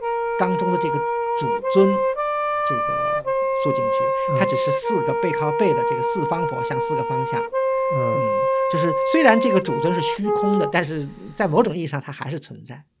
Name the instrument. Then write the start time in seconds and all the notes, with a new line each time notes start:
saxophone
0.00 A#4
1.61 C5
2.15 D5
3.24 C5
4.81 A#4
7.51 C5
9.64 A#4
10.20 G#4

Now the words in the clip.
当中的这个主尊这个塑进去，它只是四个背靠背的这个四方佛向四个方向，嗯，就是虽然这个主尊是虚空的，但是在某种意义上它还是存在。